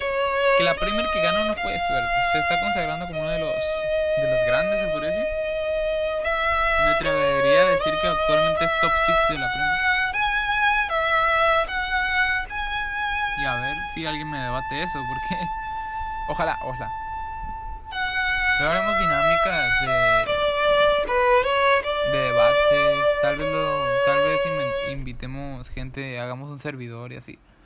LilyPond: \new Staff \with { instrumentName = "violin" } { \time 4/4 \tempo 4 = 77 cis''4 dis''4 f''2 | dis''1 | e''4 cis''4 dis''4 e''4 | fis''4 gis''4 e''4 fis''4 |
gis''2 a''2~ | a''2. fis''4 | e''4 fis''8 e''8 d''4 b'8 cis''8 | d''2 cis''2 | }